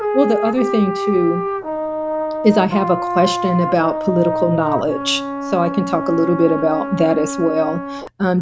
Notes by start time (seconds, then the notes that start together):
0.00 G#4
0.56 G4
1.63 D#4
2.69 F4
3.76 D#4
4.84 C#4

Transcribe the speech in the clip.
Well, the other thing too is I have a question about political knowledge. So I can talk a little bit about that as well, um,